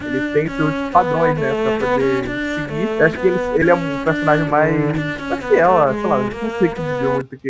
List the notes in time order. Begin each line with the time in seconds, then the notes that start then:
0.00 D4
0.47 C#4
0.92 B3
1.36 A3
1.80 B3
2.01 C#4
2.26 D4
2.68 A3
3.15 B3
3.62 C#4
4.07 D4
4.49 D3
4.96 D4
5.19 C#4
5.41 B3
5.65 A3
5.87 G#3
6.31 A#3
6.76 B3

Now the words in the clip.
Ele tem seus padrões, né? Pra poder seguir. Eu acho que ele, ele é um personagem mais, mais fiel, a, sei lá, não sei o que dizer muito aqui.